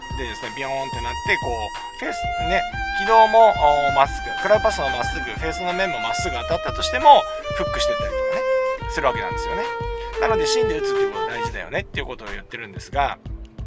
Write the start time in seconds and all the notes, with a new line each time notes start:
0.00 A#5
2.04 F5
2.72 G5
3.39 F5
4.04 G5
5.40 F5
6.39 D#5
7.43 D5
8.10 C5
8.78 A#4
10.13 A4
10.79 G4
11.13 A4
11.34 A#4